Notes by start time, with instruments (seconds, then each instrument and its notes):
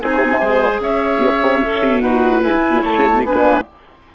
0.00 bassoon C4, clarinet D#4, oboe G#4, flute G#5
0.40 bassoon G#3, clarinet G#4, oboe C5
0.79 bassoon C#4, oboe C#5, flute E5
1.63 clarinet A4
2.00 bassoon D#4, clarinet F#4, oboe B4, flute F#5
2.42 clarinet E4, bassoon E4, flute G#5
2.81 bassoon A3, oboe C#5, flute A5
3.23 bassoon B3, clarinet D4, oboe B4, flute G#5